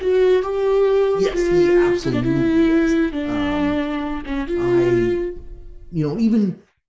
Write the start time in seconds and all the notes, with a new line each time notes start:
0.00 F#4
0.42 G4
1.33 F4
2.03 E4
2.12 D4
2.23 E4
3.12 D4
4.25 C#4
4.47 F4